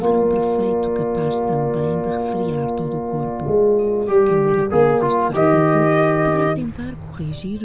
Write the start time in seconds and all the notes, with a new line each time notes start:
0.00 A#3 F4 A#4 D5
3.47 G#3
4.07 G3 G4
4.70 A#3 G#4
5.00 F4
5.32 D#3 G4 D#5